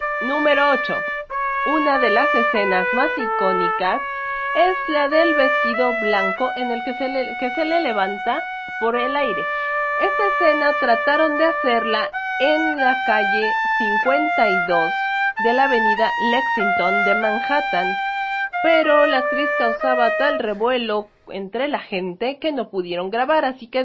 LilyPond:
\new Staff \with { instrumentName = "trumpet" } { \time 4/4 \tempo 4 = 94 d''2 cis''4 d''4 | b'4 a'4 cis''2 | d''4 e''4 fis''2~ | fis''2 d''2~ |
d''2. fis''4 | g''4 a''4 f''4 g''4 | a''4 ais''4 f''4 g''4~ | g''4 f''8 dis''8 d''4 dis''4 | }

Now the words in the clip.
Número 8. Una de las escenas más icónicas es la del vestido blanco en el que se que se le levanta por el aire. Esta escena trataron de hacerla en la calle 52 de la avenida Lexington de Manhattan, pero la actriz causaba tal revuelo entre la gente que no pudieron grabar, así que